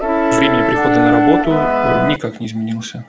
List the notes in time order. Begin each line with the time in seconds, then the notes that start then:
0.00 C#4 E4 A4 E5
0.72 D4 F#5
1.43 G#3 B3 E5
1.49 B4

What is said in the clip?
времени прихода на работу, э, никак не изменился.